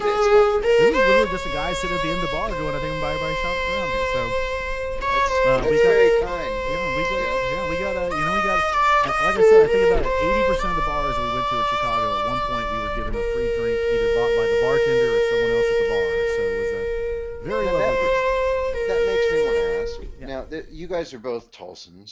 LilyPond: \new Staff \with { instrumentName = "viola" } { \time 4/4 \tempo 4 = 96 gis'4 ais'8 c''8 cis''2 | c''1 | cis''8 c''8 ais'4 c''2~ | c''4 dis''4 d''8 dis''8 a'8 ais'8 |
c''4 d''2.~ | d''4 ais'2.~ | ais'1 | c''2 ais'2 | }